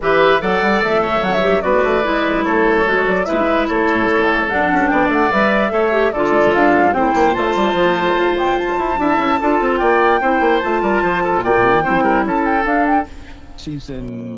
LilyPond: <<
  \new Staff \with { instrumentName = "flute" } { \time 4/4 \tempo 4 = 147 e''4 fis''4 e''4 fis''16 e''8. | d''2 cis''4. d''8 | e''4 cis''2 fis''4 | g''8 fis''8 e''2 d''4 |
f''4 g''4 a''2~ | a''8 g''8 a''2. | g''2 a''2 | g''2 a''8 g''8 f''8 g''8 | }
  \new Staff \with { instrumentName = "oboe" } { \time 4/4 b'4 d''4. cis''4. | b'2 a'2 | b'4 a'2. | d''2 cis''4 a'4~ |
a'4 c''2.~ | c''2 e''4 a'4 | d''4 c''4. ais'8 c''8 a'8 | d''4 c''8 ais'8 a'2 | }
  \new Staff \with { instrumentName = "clarinet" } { \time 4/4 g'4 a'2~ a'8 g'8 | fis'4 e'2 fis'4 | e'2. d'4~ | d'4 b'4 a'8 g'8 f'4~ |
f'4 e'4 f'2~ | f'2 e'4 f'4~ | f'4 e'4 f'2~ | f'4 e'2 d'4 | }
  \new Staff \with { instrumentName = "bassoon" } { \time 4/4 e4 fis8 g8 a4 fis4 | b8 a8 gis4 a4 gis8 fis8 | gis4 a2 d'8 cis'8 | b8 a8 g4 a4 d4 |
d'4 c'8 ais8 a8 g8 f4 | f'4. e'8 d'8 cis'8 d'8 c'8 | ais4 c'8 ais8 a8 g8 f4 | ais4 c'4 cis'4 d'4 | }
>>